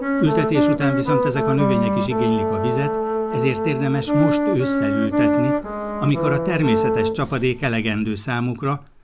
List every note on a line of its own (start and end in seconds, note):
0.00 0.25 C#4
0.25 0.51 A3
0.52 0.78 D4
0.78 1.04 C#4
1.05 1.31 B3
1.34 1.57 A3
1.57 2.09 G3
2.09 4.04 A3
4.05 4.57 D4
4.57 5.09 C#4
5.10 5.62 D4
5.63 6.12 G#3
6.12 6.61 E3
6.61 7.14 A3